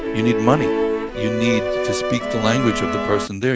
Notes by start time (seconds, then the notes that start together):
0.00 C#4 E4 A4
0.07 A3
1.07 B3 F#4 B4
1.14 D5
1.64 D5
2.19 G#3 B3 E5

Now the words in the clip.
You need money. You need to speak the language of the person there.